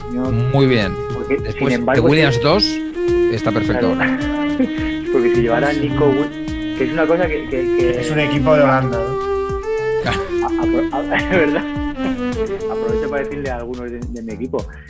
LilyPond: \new Staff \with { instrumentName = "viola" } { \time 4/4 \tempo 4 = 143 gis'1~ | gis'4 ais'4 dis'4 f'4 | dis'4 c'4 d'4 dis'4 | f'4 dis'4 d'4 dis'4~ |
dis'2 f'4 dis'8 d'8 | c'4 g'2 a'4 | g'8 f'8 e'4 d'2~ | d'8 c'8 b8 a16 g16 a2 | }